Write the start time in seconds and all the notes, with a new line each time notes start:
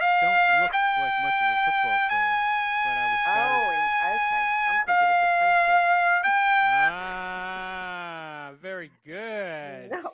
0.00 F5
0.72 G5
2.09 G#5
4.87 F5
6.23 G5